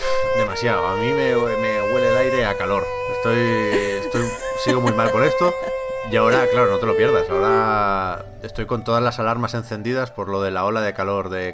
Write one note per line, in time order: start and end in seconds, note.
0.00 0.49 C5
0.49 1.46 A#4
1.46 2.43 C5
2.43 4.39 B4
4.39 6.10 C5
6.10 6.83 B4
6.83 7.29 A4
7.29 7.77 G4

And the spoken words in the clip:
Demasiado, a mí me, me huele el aire a calor. Estoy, estoy, sigo muy mal con esto. Y ahora, claro, no te lo pierdas. Ahora estoy con todas las alarmas encendidas por lo de la ola de calor de